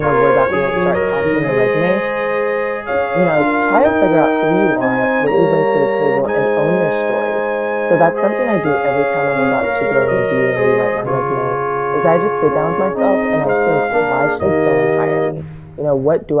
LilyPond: <<
  \new Staff \with { instrumentName = "trumpet" } { \time 4/4 \tempo 4 = 125 cis''2 dis''2~ | dis''2 f''2 | g''2 gis''4 ais''4~ | ais''4 gis''2.~ |
gis''4 dis''4 f''2~ | f''4 dis''2 cis''4~ | cis''2. dis''4 | f''2 dis''2 | }
  \new Staff \with { instrumentName = "horn" } { \time 4/4 ais'8 c''8 cis''2 c''4~ | c''2 cis''4 ais'4~ | ais'2 c''4 cis''4~ | cis''4 c''2.~ |
c''2 cis''2~ | cis''2 c''4 gis'4~ | gis'1 | c''4 ais'8 gis'8 g'2 | }
  \new Staff \with { instrumentName = "trombone" } { \time 4/4 f'4 gis'4 ais'4 gis'4~ | gis'2. f'4 | dis'2. ais4~ | ais4 dis'2.~ |
dis'4 gis'2. | ais'2 gis'4 f'4~ | f'2. dis'4~ | dis'4 d'4 ais2 | }
  \new Staff \with { instrumentName = "tuba" } { \time 4/4 ais4 fis8 f8 fis8 dis8 gis4~ | gis2 cis'4 d'4 | dis'2 c'4 g4~ | g4 gis2.~ |
gis2 cis'4. c'8 | ais8 gis8 fis4 gis4 cis4~ | cis2 cis'4 c'4 | gis4 ais4 dis2 | }
>>